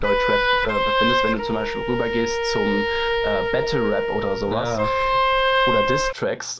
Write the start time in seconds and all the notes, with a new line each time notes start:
0.03 B4
0.68 C5
1.38 A#4
4.77 C5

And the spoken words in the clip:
Deutschrap äh, befindest, wenn du zum Beispiel rübergehst zum äh, Battle Rap oder sowas, ja. oder Diss-Tracks